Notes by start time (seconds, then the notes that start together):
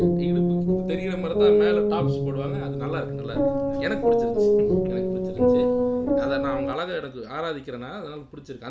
0.00 F3
0.66 F#3
1.34 G#3
1.99 C#3
3.35 C#4
4.02 A#3
4.34 G#3
4.69 F#3
5.38 B3
6.06 C#4